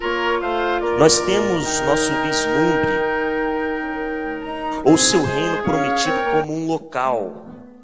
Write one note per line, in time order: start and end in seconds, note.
0.00 0.41 A#3
0.00 1.59 F4
0.00 0.38 A#4
0.00 0.40 C#5
0.40 0.81 A3
0.40 0.81 C5
0.40 0.79 F5
0.79 1.21 A#3
0.79 4.84 A#4
0.79 1.60 D5
1.21 1.59 A#2
1.59 4.41 D#3
1.59 5.24 D#4
1.59 4.41 G5
4.41 4.84 D#4
4.41 4.81 A#5
4.84 5.24 C4
4.84 5.22 G#4
4.84 5.65 G#5
5.22 5.63 G#3
5.22 6.04 G#4
5.22 5.62 C5
5.63 6.02 C#4
5.63 6.43 C#5
5.63 6.05 F5
6.02 6.22 C4
6.02 6.44 A#4
6.02 6.44 G5
6.24 6.44 A#3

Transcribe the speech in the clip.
Nós temos nosso vislumbre ou seu reino prometido como um local